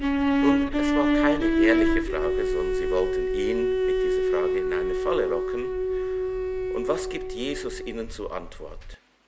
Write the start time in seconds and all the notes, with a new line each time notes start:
0.00 C#4
0.73 D4
1.39 E4
2.07 F#4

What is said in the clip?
Nun, es war keine ehrliche Frage, sondern sie wollten ihn mit dieser Frage in eine Falle locken. Und was gibt Jesus ihnen zur Antwort?